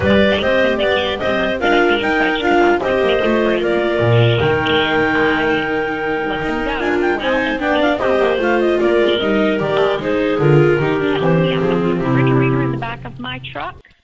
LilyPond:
<<
  \new Staff \with { instrumentName = "clarinet" } { \time 4/4 \tempo 4 = 150 d''4 dis''4 d''4 dis''4 | f''4 g''4 f''4 dis''4~ | dis''4 d''2 g''4~ | g''1~ |
g''4 gis''8 g''8 gis''4 g''8 f''8 | dis''4 f''8 dis''8 d''4 dis''4 | d''4 c''4 ais'2 | c''4 gis'4 g'2 | }
  \new Staff \with { instrumentName = "clarinet" } { \time 4/4 b'4 c''4 d''4 c''4 | ais'2. c''4~ | c''4 ais'2.~ | ais'1~ |
ais'2 c''4 d''4 | c''2 ais'2~ | ais'4 gis'2 g'4~ | g'4. f'8 e'2 | }
  \new Staff \with { instrumentName = "viola" } { \time 4/4 g'1 | f'4 dis'4 f'4 g'4 | f'2. dis'4~ | dis'1~ |
dis'4 f'4 dis'4 d'4 | g'4 f'2 dis'4 | g'4 dis'4 f'4 dis'8 d'8 | c'1 | }
  \new Staff \with { instrumentName = "double bass" } { \time 4/4 g4 c'4 b4 c'4 | d'4 dis'4 d'4 c'8 ais8 | a4 ais4 ais,4 dis4~ | dis1 |
dis'4 d'4 c'4 b4 | c'8 ais8 a4 ais8 gis8 g4 | dis4 gis4 d4 dis4 | e4 f4 c2 | }
>>